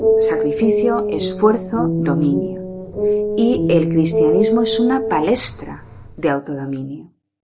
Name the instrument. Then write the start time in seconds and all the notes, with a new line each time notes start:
tuba
0.00 A3
0.59 G#3
1.17 F#3
1.75 E3
2.30 F#3
2.96 G#3
3.55 E3
4.11 A3